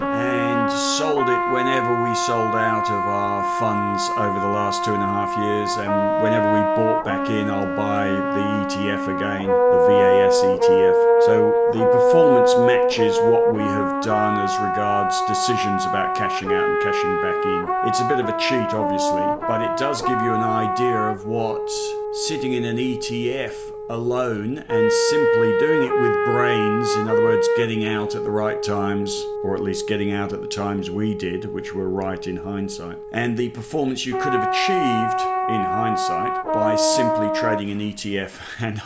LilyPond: \new Staff \with { instrumentName = "trombone" } { \time 4/4 \tempo 4 = 51 cis'4 f'2.~ | f'4 dis'4 cis'2 | b4 ais4 b4 ais8 cis'8 | fis'2 gis'4 fis'8 e'8 |
d'8 e'8 fis'4 gis'2~ | gis'4 ais'4 gis'4 ais'8 gis'8~ | gis'1~ | gis'4 fis'2 dis'4 | }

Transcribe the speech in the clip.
and sold it whenever we sold out of our funds over the last two and a half years. And whenever we bought back in, I'll buy the ETF again, the VAS ETF. So the performance matches what we have done as regards decisions about cashing out and cashing back in. It's a bit of a cheat, obviously, but it does give you an idea of what sitting in an ETF alone and simply doing it with brains, in other words, getting out at the right times, or at least getting out at the times we did, which were right in hindsight, and the performance you could have achieved in hindsight by simply trading an ETF. And